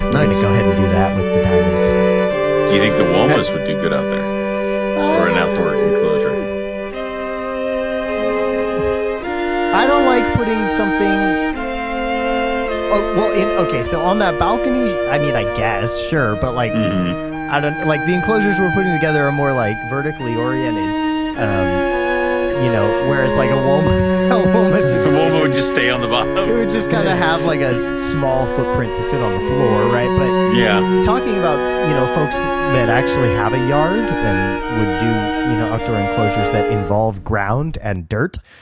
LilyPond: <<
  \new Staff \with { instrumentName = "violin" } { \time 4/4 \tempo 4 = 52 d''1~ | d''2 dis''2 | f''4 g''4 f''4 dis''4 | d''2 dis''4 g''4~ |
g''4. ais''4 gis''4 ais''8~ | ais''4. gis''2~ gis''8~ | gis''4 ais''2 gis''4~ | gis''4 ais''8 gis''8 fis''4 f''4 | }
  \new Staff \with { instrumentName = "violin" } { \time 4/4 b'4 a'8 b'8 c''4 b'4~ | b'2 c''2 | ais'2 c''2 | ais'1~ |
ais'2~ ais'8 cis''4.~ | cis''1~ | cis''4. b'8 cis''8 ais'8 dis''4 | cis''8 b'8 ais'2~ ais'8 gis'8 | }
  \new Staff \with { instrumentName = "viola" } { \time 4/4 g'4 a'4 g'8 fis'8 g'4~ | g'2. gis'4 | f'4 dis'4 c'4 f'4~ | f'2 dis'2~ |
dis'2~ dis'8 f'4.~ | f'8 fis'2 f'4.~ | f'4 fis'2. | f'2 dis'4 d'4 | }
  \new Staff \with { instrumentName = "cello" } { \time 4/4 g4 fis4 d4 g4~ | g2 c'2 | d'4 dis'4 a2 | ais2 dis2~ |
dis4. dis'4 cis'8 b8 ais8 | gis8 fis4 cis'4 cis4. | cis'8 b8 ais8 gis8 fis4 b4 | cis'4 d'4 dis'4 ais4 | }
>>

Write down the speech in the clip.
we're Nice. gonna go ahead and do that with the diamonds. Do you think the Womas would do good out there? or an outdoor uh, enclosure? Eh. I don't like putting something. Oh well, in okay, so on that balcony, I mean, I guess sure, but like, mm-hmm. I don't like the enclosures we're putting together are more like vertically oriented. Um, you know, whereas like a Woma, The woma would just stay on the bottom. It would just kind of yeah. have like a small footprint to sit on the floor, right? But yeah, talking about you know folks that actually have a yard and would do you know outdoor enclosures that involve ground and dirt,